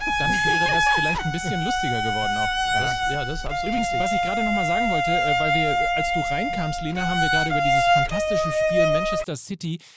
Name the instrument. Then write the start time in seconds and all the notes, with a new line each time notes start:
violin
0.00 G#5
1.18 F#5
3.49 F5
6.94 F#5
7.49 F5
8.10 D#5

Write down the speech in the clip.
Dann wäre das vielleicht ein bisschen lustiger geworden auch. Das, ja, das ist absolut Übrigens, richtig. was ich gerade nochmal sagen wollte, äh, weil wir, als du reinkamst, Lena, haben wir gerade über dieses fantastische Spiel Manchester City